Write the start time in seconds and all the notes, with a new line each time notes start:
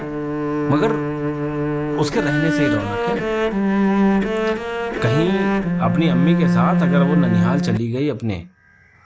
0.00 D3
2.15 D4
2.80 A#3
3.19 A3
3.51 G3
4.24 A3
4.56 A#3
4.97 A3
5.26 G3
5.63 F3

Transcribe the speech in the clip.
मगर उसके रहने से ही रौनक है। कहीं अपनी अम्मी के साथ अगर वो ननिहाल चली गई अपने